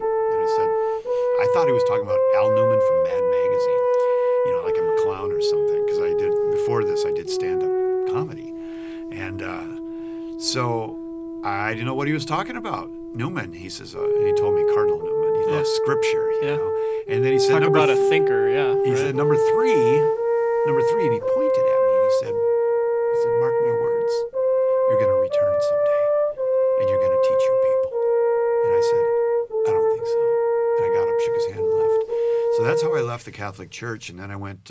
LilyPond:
\new Staff \with { instrumentName = "horn" } { \time 4/4 \tempo 4 = 58 a'4 b'4 c''4 b'4~ | b'8 a'8 gis'2 fis'4 | e'1~ | e'4. gis'4 a'4.~ |
a'8 g'2 a'4 ais'8~ | ais'8 c''4 ais'2 c''8~ | c''8 d''4 c''4. ais'4~ | ais'8 a'8 ais'4. a'8 ais'4 | }